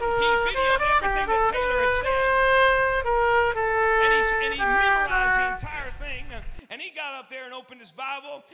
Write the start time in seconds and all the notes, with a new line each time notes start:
0.00 A#4
0.54 C5
0.78 D5
1.02 G4
1.27 A4
1.53 B4
2.04 C5
3.04 A#4
3.54 A4
4.58 G4
5.09 F#4